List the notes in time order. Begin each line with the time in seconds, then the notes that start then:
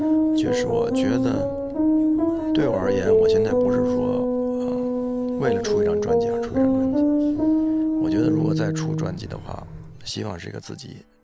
0.00 D#4
0.46 B3
0.68 A#3
0.89 C4
1.32 C#4
1.74 D#4
2.18 E4
2.38 D#4
2.60 C#4
2.82 B3
3.05 A3
3.49 B3
5.43 A#3
5.64 G#3
6.06 A#3
6.54 C4
6.92 D4
7.38 D#4
8.21 D#3